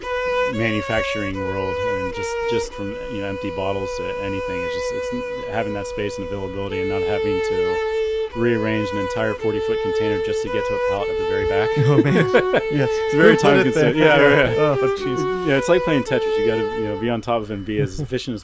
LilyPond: \new Staff \with { instrumentName = "violin" } { \time 4/4 \tempo 4 = 112 b'4 cis''4. b'4. | ais'4 b'2.~ | b'1~ | b'8 a'2. b'8~ |
b'4. a'2 b'8~ | b'8 a'2 fis'4 a'8~ | a'2 ais'8 b'8 a'8 g'8 | fis'4 b'4 a'2 | }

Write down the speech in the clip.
manufacturing world. I mean, just just from you know empty bottles to anything. It's just it's having that space and availability, and not having to rearrange an entire 40 foot container just to get to a pallet at the very back. oh man. Yes. It's very time consuming. Yeah, right. Oh jeez. Yeah, it's like playing Tetris. You got to you know be on top of it and be as efficient as